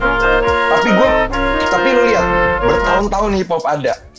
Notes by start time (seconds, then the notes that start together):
0.00 A#3 C#4 F4 A#4
0.21 D#4 C5
0.41 F4 A#4 C#5
0.85 C4 D#4 D#5
1.06 A4
1.29 C#4 F4 A#4 C#5
1.52 D#4
1.72 F4 C5
2.16 F3 A4
2.59 A#3 A#4 C#5
2.81 G#3 C5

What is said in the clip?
Tapi gue, tapi lu lihat bertahun-tahun hip hop ada,